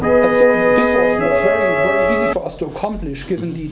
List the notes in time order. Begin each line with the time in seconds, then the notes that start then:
0.00 B3 G#4 B4 D#5
1.18 C#4 C#5 E5